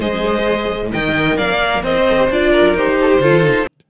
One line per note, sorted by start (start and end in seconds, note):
0.00 0.92 G#3
0.00 0.92 G#4
0.00 0.89 C5
0.00 0.92 D#5
0.91 1.38 D#3
0.91 2.07 A#4
0.91 1.37 D#5
0.91 1.36 G5
1.36 1.83 A#3
1.36 1.83 D5
1.36 1.82 F5
1.83 2.29 C4
1.83 2.50 C5
1.83 2.29 D#5
2.08 2.17 A4
2.17 2.28 G4
2.30 2.73 D4
2.30 2.77 F4
2.30 2.76 D5
2.50 2.96 A#4
2.73 3.19 D#4
2.73 3.22 G4
2.73 3.67 C5
3.01 3.09 A4
3.09 3.20 G4
3.20 3.66 F4
3.20 3.42 F4
3.20 3.67 A4
3.42 3.65 D#4